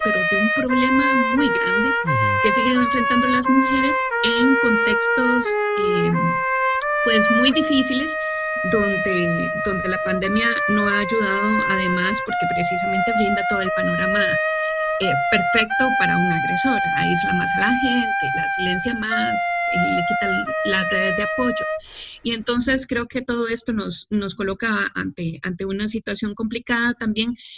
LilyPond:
\new Staff \with { instrumentName = "trumpet" } { \time 4/4 \tempo 4 = 88 dis''4 c''4 ais'4 c''4 | cis''4 c''4 ais'2 | gis'4 c''4 d''4 dis''4~ | dis''2. d''4 |
c''2 f''2 | dis''2 f''4 g''4~ | g''1 | f''2 dis''2 | }